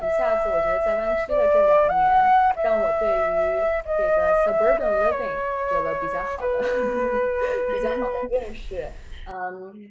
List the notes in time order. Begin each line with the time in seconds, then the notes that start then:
0.00 E5
1.29 D5
1.89 F#5
2.55 E5
3.85 D#5
4.47 E5
4.79 D#5
5.11 C#5
6.40 B4